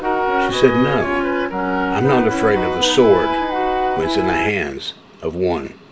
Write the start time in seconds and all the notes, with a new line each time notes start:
0.00 D#4 F#4 A#4 F#5
0.27 C#4
0.50 B3 D#5 G#5
0.99 C#4 F4 C#5
1.23 B4
1.49 F#3 C#4 A#4 F#5
2.00 B3 D#4 B4
2.26 C#4 E4
2.52 D#4 F#4
2.77 B3 D#4
3.00 E4 G#5
3.39 D#4
3.50 F#4 F#5
4.00 E4 G#5